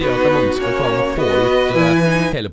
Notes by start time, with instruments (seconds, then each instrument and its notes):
0.00 cello B3, viola D#4, violin F#4 B4
0.58 cello A#3, viola C#4, violin C#5
1.16 cello B3, viola F#4, violin B4 D#5
1.73 cello E3, viola E4, violin G#5
2.05 viola D#4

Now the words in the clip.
gjør at det er vanskelig for han å få ut uh, hele